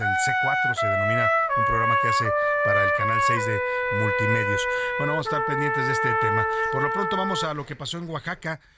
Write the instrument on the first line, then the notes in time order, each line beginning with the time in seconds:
trumpet
0.00 F#5
0.76 E5
1.49 C#5
2.24 D5
2.98 C#5
3.36 B4
5.25 A4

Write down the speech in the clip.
El C4 se denomina un programa que hace para el canal 6 de multimedios. Bueno, vamos a estar pendientes de este tema. Por lo pronto vamos a lo que pasó en Oaxaca.